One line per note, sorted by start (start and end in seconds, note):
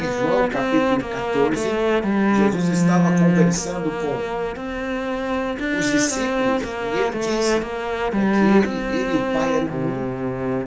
0.00 0.51 B3
0.53 1.00 C4
1.00 1.51 A#3
1.54 2.03 A3
2.03 2.52 G3
2.52 3.54 F3
3.56 4.55 A#3
4.55 5.57 C4
5.59 6.10 D4
6.10 6.61 C4
6.63 7.12 A#3
7.12 7.62 A3
7.62 8.12 A#3
8.12 8.63 G3
8.65 9.67 C4
9.68 10.66 C3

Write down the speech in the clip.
em João capítulo 14, Jesus estava conversando com os discípulos e ele disse né, que ele, ele e o Pai eram um.